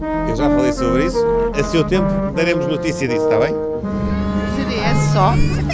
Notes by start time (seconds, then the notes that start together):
0.00 D#4
0.37 D4
0.75 C4
1.12 A#3
1.51 G#3
1.93 G3
2.32 F3
3.06 D#3
3.81 G#3